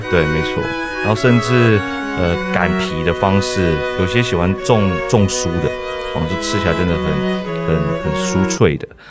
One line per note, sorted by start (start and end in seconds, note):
0.00 0.57 D#4
0.00 0.59 F#4
0.00 1.15 B4
0.00 0.58 F#5
0.59 0.87 E4
0.59 1.14 G#5
0.87 1.16 D#4
0.87 1.20 F#4
1.14 1.43 C#4
1.14 2.29 C#5
1.14 1.72 E5
1.21 1.71 G#4
1.43 1.71 B3
1.71 2.01 A#3
1.71 2.28 C#4
1.71 2.59 F#5
2.01 2.29 G#3
2.29 2.89 F#3
2.29 6.28 F#4
2.29 2.59 B4
2.59 2.86 A#4
2.59 2.88 E5
2.86 4.60 B3
2.86 4.56 B4
2.86 4.57 D#5
4.56 5.16 A#3
4.56 5.13 C#5
4.56 5.14 C#5
5.15 5.73 B3
5.15 8.01 B4
5.15 6.28 D#5
5.74 6.29 A#3
6.28 6.86 G#3
6.28 6.85 E4
6.28 6.85 E5
6.87 7.44 F#3
6.87 7.41 F#4
6.87 7.45 D#5
7.41 8.01 E3
7.41 7.98 G#4
7.41 8.58 C#5
7.99 8.58 F#3
7.99 8.27 F#4
7.99 8.58 A#4
8.31 8.58 E4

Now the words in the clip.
对，没错。然后甚至呃擀皮的方式，有些喜欢重重酥的，哦，就吃起来真的很很很酥脆的。